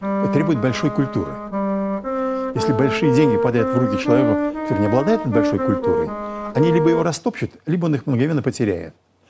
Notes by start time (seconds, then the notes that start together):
0.01 G3
0.52 G#3
1.50 G3
2.03 C4
2.55 A3
3.00 A#3
3.56 C4
4.03 D4
4.53 D#4
5.30 D4
5.56 C4
5.81 A#3
6.05 G#3
6.53 A#3